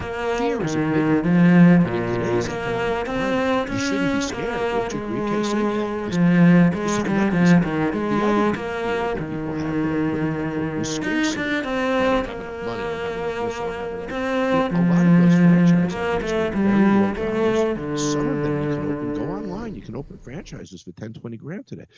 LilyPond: \new Staff \with { instrumentName = "cello" } { \time 4/4 \tempo 4 = 98 ais4 dis4 f4 ais,4 | ais4 c'4 cis'4 ais4 | gis2 f4 gis8 g8 | f8 dis8 gis4 ais4 dis4~ |
dis2 dis'8 d'8 c'4 | ais2. c'4 | f2 ais8 a8 g4 | a4 d2. | }